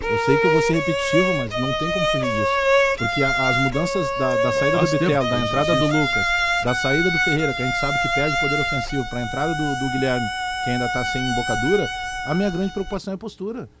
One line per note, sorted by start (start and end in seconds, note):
0.02 0.73 A#4
0.73 1.47 C#5
1.51 2.23 D#5
2.23 2.97 C#5
2.97 3.71 F5
3.72 5.20 C#5
5.20 5.91 D#5
5.91 6.65 F5
6.67 7.38 F#5
7.38 8.86 F5
8.88 12.96 F#5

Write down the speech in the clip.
Eu sei que eu vou ser repetitivo, mas não tem como fugir disso. Porque a- as mudanças da, da saída do Bitelo, da entrada do. Lucas, da saída do Ferreira, que a gente sabe que perde poder ofensivo, para a entrada do, do Guilherme, que ainda está sem embocadura, a minha grande preocupação é a postura.